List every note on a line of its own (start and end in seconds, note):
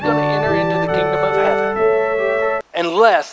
0.00 0.44 D3
0.00 0.44 F#4
0.00 1.76 D5
0.00 0.87 A5
0.44 0.89 E3
0.44 0.86 G4
0.86 1.30 F#3
0.86 2.17 A4
0.86 1.75 F#5
1.30 1.74 G3
1.75 2.61 A3
1.75 2.61 C#5
1.75 2.61 E5
2.17 2.39 G4
2.41 2.61 A4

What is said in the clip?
going to enter into the kingdom of heaven unless